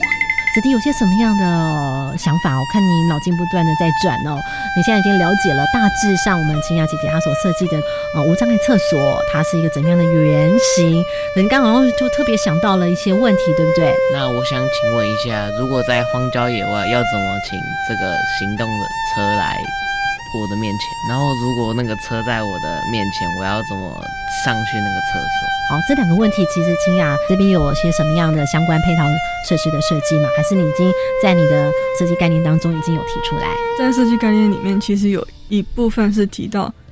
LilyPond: \new Staff \with { instrumentName = "violin" } { \time 4/4 \tempo 4 = 55 a''2 ais''4 a''4 | g''2 dis''4 d''4~ | d''4 c''4 d''2 | c''4 d''4 dis''4 f''4 |
g''4 a''4 g''8 ais''4. | a''2 g''2 | d''4 dis''4 f''4 dis''8 d''8 | c''2 ais'2 | }